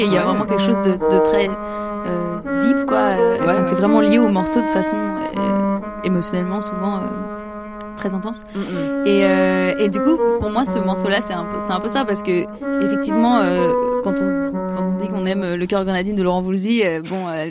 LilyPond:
\new Staff \with { instrumentName = "bassoon" } { \time 4/4 \tempo 4 = 124 gis4 g4 dis4 gis4~ | gis4 cis'4 c'8 ais8 c'4 | d'4 dis'2 g4 | gis1~ |
gis2 cis'2~ | cis'8 c'8 ais8 gis8 fis4 gis4~ | gis2 cis'4 dis'8 cis'8 | b4 cis'4 fis2 | }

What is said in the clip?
Et il y a vraiment quelque chose de, de très euh, deep, quoi. Ouais, t'es vraiment lié au morceau de façon euh, émotionnellement souvent euh, très intense. Mm, mm. Et, euh, et du coup, pour moi, ce morceau-là, c'est un peu, c'est un peu ça parce que effectivement, euh, quand on quand on dit qu'on aime le cœur grenadine de Laurent Voulzy, euh, bon, euh, les